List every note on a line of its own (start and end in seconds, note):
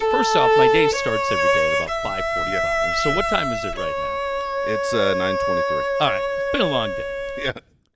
0.00 0.92 A4
0.92 1.86 C#5
1.87 3.75 E5
3.76 7.50 C#5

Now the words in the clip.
First off, my day starts every day at about 5:45. Yeah, so what time is it right now? It's uh, nine twenty-three. All right, it's been a long day. Yeah.